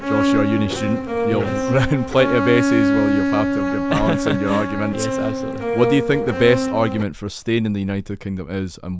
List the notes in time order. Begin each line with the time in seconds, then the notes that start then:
0.00 C#4
0.74 C4
1.07 A#3
1.42 C4
2.13 C#4
4.92 C4
5.59 A#3
6.30 C4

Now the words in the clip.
Josh, you're a uni student. You'll Yes. written plenty of essays where you'll have to give balance in your arguments. Yes, absolutely. What do you think the best argument for staying in the United Kingdom is, and